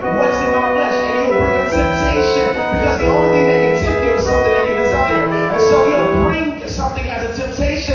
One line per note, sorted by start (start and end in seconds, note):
0.00 1.28 B3
0.00 1.27 F#4
0.00 2.14 B4
0.00 1.30 D#5
1.27 1.48 G3
1.27 1.69 B3
1.27 1.71 E5
1.48 1.69 F#3
1.70 2.12 E3
1.70 2.55 E4
1.70 2.14 G5
2.12 2.54 A3
2.12 2.55 C5
2.12 2.98 F#5
2.55 2.98 B3
2.55 2.99 D#4
2.55 2.76 B4
2.78 2.97 A4
2.97 3.81 E3
2.97 3.83 B3
2.97 3.81 G#4
2.97 4.24 E5
3.81 4.02 G#3
3.81 4.24 G#4
3.81 5.09 B4
4.02 4.23 A#3
4.24 4.43 B3
4.24 4.66 F#4
4.24 4.65 D#5
4.43 4.64 A3
4.65 4.88 G#3
4.65 5.07 B3
4.65 5.28 E5
4.89 5.08 F#3
5.07 5.51 E3
5.07 6.34 E4
5.07 5.28 A4
5.28 5.49 G#4
5.28 5.51 D5
5.52 5.92 A3
5.52 5.93 A4
5.52 6.34 C#5
5.92 6.34 E3
5.92 6.34 G4